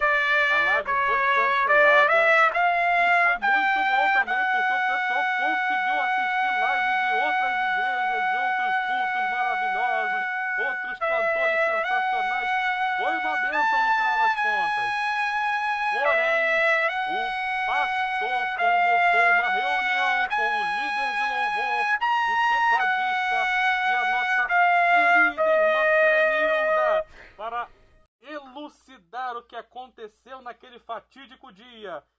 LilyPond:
\new Staff \with { instrumentName = "trumpet" } { \time 4/4 \tempo 4 = 71 d''4 cis''4 d''8 e''8 f''4 | g''4 fis''2.~ | fis''1~ | fis''4 e''4 fis''2 |
a''4 gis''2 e''4 | fis''2 f''4 fis''4 | gis''2 ais''4 fis''4~ | fis''4 f''4 dis''2 | }